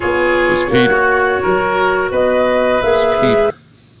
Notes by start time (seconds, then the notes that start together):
0.00 B3 F4 G#4 C#5
0.70 A#3 F#4
1.41 F#3 A#4
2.11 B3 B4 D#5
2.81 A#3 G#4 E5
3.20 G#3